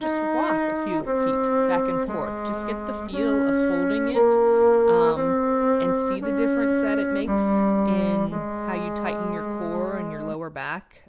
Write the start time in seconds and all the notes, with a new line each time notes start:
0.00 D#4
1.05 C4
2.07 G#3
3.11 C#4
4.14 A#3
5.14 C4
6.20 C#4
7.26 G3
8.29 G#3